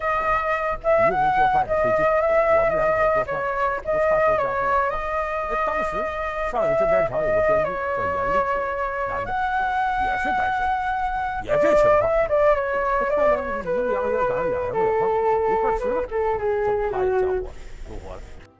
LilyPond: \new Staff \with { instrumentName = "flute" } { \time 4/4 \tempo 4 = 110 dis''4. e''8 fis''4 dis''4 | e''4 dis''4 cis''4 dis''4 | cis''4 dis''2. | e''4 dis''4 cis''2~ |
cis''4 fis''2.~ | fis''4 d''4 e''8 d''8 cis''4 | d''8 cis''8 b'2 a'4~ | a'4 b'8 a'8 gis'4 fis'4 | }